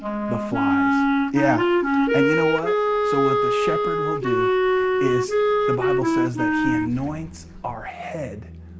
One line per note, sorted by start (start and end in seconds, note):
0.00 0.51 G#3
0.51 1.30 C#4
1.33 1.56 D#4
1.56 1.82 F4
1.82 2.07 C#4
2.07 2.60 A#4
2.63 4.21 G#4
4.21 5.27 F#4
5.27 5.78 G#4
5.78 6.01 F#4
6.01 6.27 E4
6.35 6.87 D#4